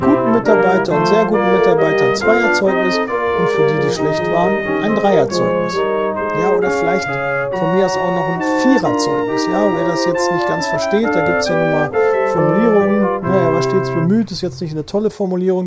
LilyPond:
<<
  \new Staff \with { instrumentName = "trumpet" } { \time 4/4 \tempo 4 = 136 g'8 a'8 ais'4 c''4 d''4 | dis''4 f''4 dis''4 d''4~ | d''4 dis''2. | cis''2 c''4 f''4~ |
f''4 ais''2 a''4 | ais''2. a''4~ | a''8 g''8 f''4 g''4 f''8 e''8 | d''2 c''2 | }
  \new Staff \with { instrumentName = "horn" } { \time 4/4 e'4 d'8 e'8 f'2 | g'4 f'4 g'8 a'8 ais'4~ | ais'8 gis'8 g'8 gis'8 ais'8 g'8 gis'8 ais'8 | c''4 ais'4 gis'2 |
cis''2. c''4 | ais'4. c''8 cis''8 c''4 d''8 | e''4 d''2 c''4~ | c''4 b'4 g'2 | }
  \new Staff \with { instrumentName = "trombone" } { \time 4/4 c'4 ais4 a4 ais4~ | ais4 c'8 d'8 dis'4 f'4 | ais4 dis'4. cis'8 c'8 ais8 | gis4 dis'2 cis'4 |
gis'4 fis'2. | f'4 g'2 f'4 | e'4 a'4 g'4 a'4~ | a'4 g'8 f'8 e'2 | }
  \new Staff \with { instrumentName = "tuba" } { \time 4/4 c4 g4 f4 ais8 a8 | g4 a8 b8 c'4 ais8 gis8 | g8 f8 dis8 f8 g8 dis8 gis8 g8 | f4 g4 gis4 cis'4 |
cis4 fis4 fis'4 dis'4 | d'4 dis'4 e'4 f'4 | cis'4 d'8 c'8 b4 a8 g8 | f4 g4 c2 | }
>>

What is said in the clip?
guten Mitarbeiter und sehr guten Mitarbeiter ein Zweierzeugnis und für die, die schlecht waren, ein Dreierzeugnis. Ja, oder vielleicht von mir aus auch noch ein Viererzeugnis. Ja, wer das jetzt nicht ganz versteht, da gibt es ja nun mal Formulierungen. Ne, er war stets bemüht, ist jetzt nicht eine tolle Formulierung,